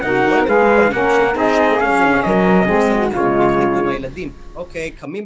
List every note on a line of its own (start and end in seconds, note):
0.00 0.47 D#4
0.00 0.46 F#4
0.00 0.47 A#4
0.00 0.44 F#5
0.46 0.91 G#3
0.46 0.90 G#4
0.46 0.92 B4
0.46 0.91 F5
0.90 1.35 A#3
0.90 1.33 C#4
0.90 1.36 A#4
0.90 1.36 F#5
1.33 1.79 C4
1.33 1.77 D#4
1.33 2.24 G#4
1.33 1.80 D#5
1.79 2.65 C#4
1.79 2.24 C#4
1.79 2.22 F5
2.22 2.68 F#3
2.22 2.64 A#4
2.22 3.10 D#5
2.64 3.12 G#3
2.64 3.09 C4
2.64 2.86 G#4
2.93 3.12 F#4
3.12 4.02 C#3
3.12 4.01 G#3
3.12 4.01 F4
3.12 4.02 C#5